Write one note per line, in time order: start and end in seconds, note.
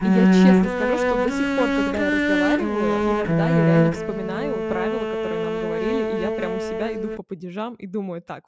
0.01 0.64 F#3
0.64 1.28 B3
1.28 1.94 C#4
1.97 2.59 D4
2.59 3.24 G#3
3.27 3.92 E3
3.95 7.17 A3